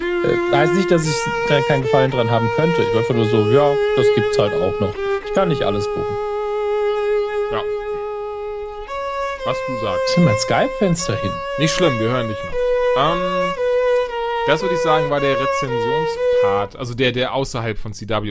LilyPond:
\new Staff \with { instrumentName = "violin" } { \time 4/4 \tempo 4 = 115 f'2 ais'4. a'8 | ais'2 gis'2~ | gis'4. g'8 gis'2~ | gis'1~ |
gis'4 cis''4 c''2~ | c''4 cis''2. | b'4 cis''4 b'4 ais'4 | b'4 cis''4 ais'4 b'4 | }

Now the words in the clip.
Äh, heißt nicht, dass ich da keinen Gefallen dran haben könnte. Ich war einfach nur so, ja, das gibt's halt auch noch. Ich kann nicht alles gucken. Ja. Was du sagst. Was ist mein Skype-Fenster hin? Nicht schlimm, wir hören dich noch. Ähm, das würde ich sagen, war der Rezensionspart, also der, der außerhalb von CW.